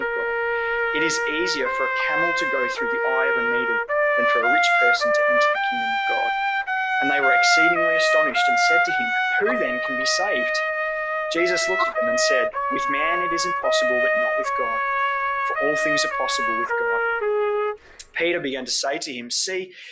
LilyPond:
\new Staff \with { instrumentName = "trumpet" } { \time 4/4 \tempo 4 = 108 ais'2. c''4~ | c''4 ais'2 d''4 | f''4 d''4 g''2 | fis''4 f''4 dis''4 f''4 |
fis''4 dis''2.~ | dis''8 e''4 dis''4 cis''4.~ | cis''8 dis''4. cis''2 | dis''4 cis''4 ais'4 gis'4 | }